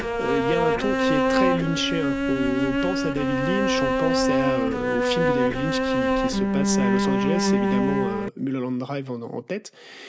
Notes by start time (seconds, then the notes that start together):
0.00 A#3
0.80 C4
1.60 C#4
3.16 C4
4.71 B3
5.53 C4
6.31 G3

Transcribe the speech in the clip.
euh, il y a un ton qui est très lynchien. On, pense à David Lynch, on pense à, euh, au film de David Lynch qui, qui se passe à Los Angeles, évidemment euh, Mulholland Drive en tête.